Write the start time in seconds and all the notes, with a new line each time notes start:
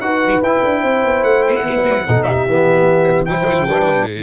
0.00 D#4 F#4 B4 F#5
0.41 E4 G5
0.64 D4
0.81 C4 C5
1.03 B3
1.22 A3 F#5
1.43 G5
1.55 F#5
1.62 B3 B4
2.07 B2 D#4 A4
2.22 G4 E5
2.46 E3 B3
3.25 E4 C5 G5
3.49 F3
3.67 G3 D4 B4